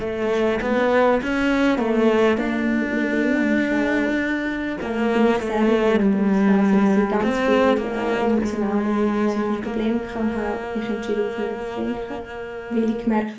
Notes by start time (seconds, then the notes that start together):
0.00 A3
0.61 B3
1.23 C#4
1.78 A3
2.37 D4
4.81 A#3
5.39 A3
5.99 G3
7.23 C4
7.77 A#3
8.43 G#3
9.63 A#3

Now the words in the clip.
das ist gegangen. Und dann mit ihm habe ich auch, ähm, bin ich selber in einer Umbruchsphase gewesen, ganz viele äh, emotionale, psychische Probleme gehabt und habe mich entschieden aufhören zu trinken weil ich gemerkt